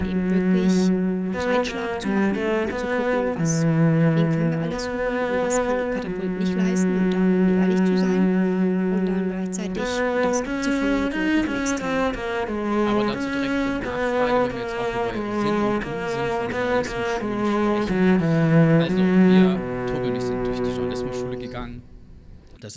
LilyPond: \new Staff \with { instrumentName = "cello" } { \time 4/4 \tempo 4 = 89 fis2 b8 ais8 g8 a8 | b4 e2 b4~ | b4 fis2.~ | fis2~ fis8 b4 cis'8~ |
cis'8 dis'8 cis'8 c'8 ais8 gis4 cis'8~ | cis'8 b4 ais4 gis4 ais8~ | ais8 b8 ais8 gis4 fis8 e4 | fis4 b,2. | }